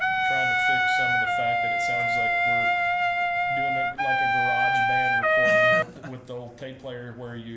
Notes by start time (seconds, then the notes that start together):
0.00 F#5
1.26 F5
3.97 G5
5.22 D#5